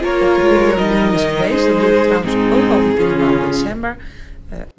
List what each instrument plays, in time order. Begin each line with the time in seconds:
0.00 cello A#3, viola F4, violin A#4 C#5
0.40 cello G#3
0.76 cello G3, viola D#4, violin D#5
1.13 cello D#3
1.48 cello G#3, violin G#4 C5
2.22 cello G#2, viola C4, violin D#4 G#4
2.97 cello C#3, viola C#4, violin F4